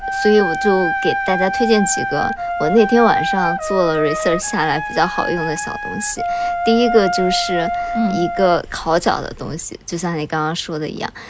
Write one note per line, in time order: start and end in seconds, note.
0.00 2.36 G5
2.36 2.76 F5
2.76 3.58 G5
3.58 4.40 D#5
4.41 6.16 G#5
6.16 8.62 F5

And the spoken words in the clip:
所以我就给大家推荐几个我那天晚上做了 research 下来比较好用的小东西。第一个就是一个烤脚的东西，就像你刚刚说的一样，